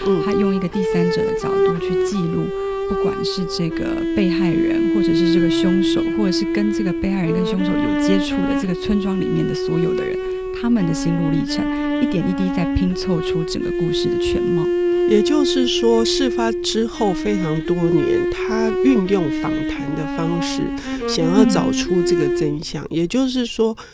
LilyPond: \new Staff \with { instrumentName = "viola" } { \time 4/4 \tempo 4 = 85 g'4 a'4 g'8 fis'8 g'4~ | g'4~ g'16 e'2~ e'8.~ | e'2~ e'16 a8 d'4 cis'16~ | cis'16 fis'2. cis'8.~ |
cis'16 d'4 cis'4 fis'4 f'8.~ | f'1 | dis'4 f'4 fis'4 dis'4 | cis'4. c'16 ais16 c'4 f'4 | }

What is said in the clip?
嗯，他用一个第三者的角度去记录，不管是这个被害人，或者是这个凶手，或者是跟这个被害人跟凶手有接触的这个村庄里面的所有的人，他们的心路历程，一点一滴在拼凑出整个故事的全貌。也就是说，事发之后非常多年，他运用访谈的方式，想要找出这个真相。嗯、也就是说，